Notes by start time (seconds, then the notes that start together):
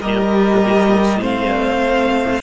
0.00 G3 G4 A#4 D#5
1.20 A3 C4 C5 F5